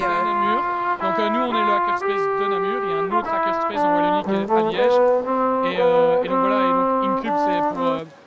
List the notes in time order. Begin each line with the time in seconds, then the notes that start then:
0.00 F4
0.99 E4
1.51 F4
2.00 G4
3.10 F4
3.25 E4
3.74 D4
4.26 G3
4.47 A3
4.76 B3
5.24 C4
5.76 B3
6.26 C4
7.24 D4
7.74 C4